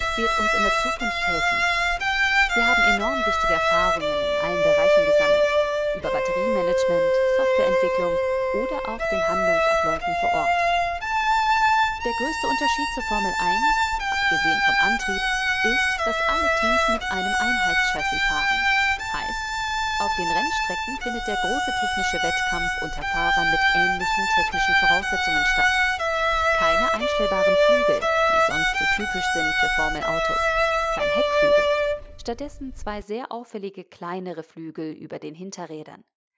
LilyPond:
\new Staff \with { instrumentName = "violin" } { \time 4/4 \tempo 4 = 60 e''4 f''4 g''8 f''8 e''4 | d''2 c''2~ | c''4 e''4 f''4 a''4 | ais''4 a''4 g''4 fis''4 |
e''4 fis''4 g''4 a''4~ | a''4 fis''2 g''4 | a''8 g''8 fis''4 e''4 d''4 | e''8 fis''16 g''16 fis''4 e''4 d''4 | }